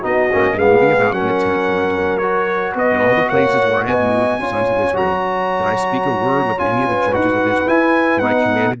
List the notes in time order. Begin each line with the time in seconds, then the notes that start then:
0.00 B3 D#4 F#4 D#5
0.31 A#3 C#4
0.56 G#3 B3 G#4 F5
1.11 F#3 C#4 A#4 F#5
2.18 F#4 C#5
2.74 B3 B4 D#5
3.29 A#3 C#5 F#5
3.86 B3 D#5 G#5
4.39 C#4 F4 C#5
4.94 F#3 F#4 A#5
6.57 C#4 F4 G#5
6.85 B4
7.11 D#4 F#4 F#5
7.66 E4 G#5
8.19 B3 D#4 F#5
8.51 A4